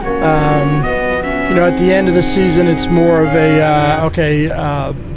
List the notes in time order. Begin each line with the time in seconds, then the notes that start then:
0.00 A#3 C#4 F#4 C#5
0.82 B3 D#5
1.23 C#4 E5
1.60 C4 D#4 G#4 F#5
3.21 C#4 F5
3.61 D#4 F#5